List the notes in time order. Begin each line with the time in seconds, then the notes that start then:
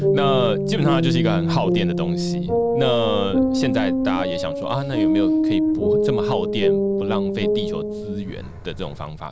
0.00 G3
0.80 E3
1.65 F3
2.48 A#3
3.33 C4
4.14 C#4
4.93 D#4
5.79 G#3
6.59 G3
7.40 G#3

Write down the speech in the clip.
那基本上它就是一个很耗电的东西。那现在大家也想说啊，那有没有可以不这么耗电、不浪费地球资源的这种方法？